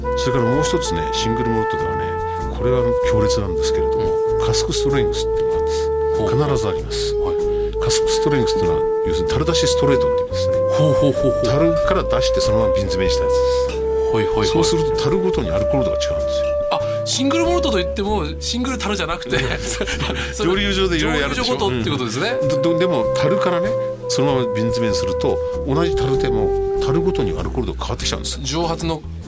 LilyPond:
\new Staff \with { instrumentName = "horn" } { \time 4/4 \tempo 4 = 70 b'4 a'2 b'4 | a'4. gis'8 a'2 | gis'4 a'2 b'4 | c''4 d''4 c''4 b'4 |
a'2 d''2 | cis''4 b'2.~ | b'2 c''2 | b'2 g'2 | }